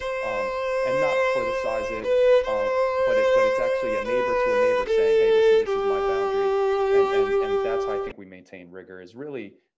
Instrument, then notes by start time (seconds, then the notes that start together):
violin
0.00 C5
2.04 B4
2.43 C5
4.05 B4
4.87 A4
5.65 G4